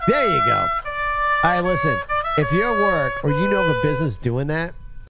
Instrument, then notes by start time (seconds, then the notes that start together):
oboe
0.00 E5
0.84 D5
1.63 C#5
2.08 D5
2.23 E5
2.41 C#5
3.27 B4